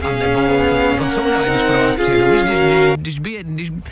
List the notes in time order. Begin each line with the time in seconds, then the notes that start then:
0.00 C#4 G#4 F5
0.47 B3
0.98 A#3 A#4 F#5
1.46 C4 D#4
1.97 C#4 F4 G#4 F5
2.48 F#4 A#4